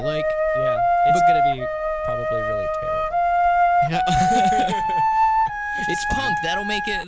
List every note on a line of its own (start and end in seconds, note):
0.00 0.75 D#5
0.75 1.53 F5
1.57 3.10 D#5
3.10 3.88 F5
3.90 4.68 F#5
4.70 5.47 A5
5.47 7.03 G#5